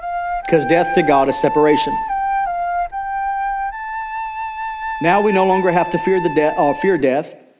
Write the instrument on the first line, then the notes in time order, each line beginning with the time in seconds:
flute
0.00 F5
0.41 G5
1.26 A5
2.08 G5
2.46 F5
2.91 G5
3.71 A5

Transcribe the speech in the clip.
Because death to God is separation. Now we no longer have to fear, the de- uh, fear death,